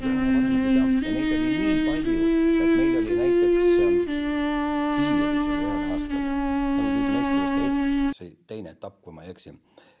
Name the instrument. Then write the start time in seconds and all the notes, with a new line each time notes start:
viola
0.00 C4
1.02 D#4
2.04 E4
3.07 F4
4.07 D4
6.09 C#4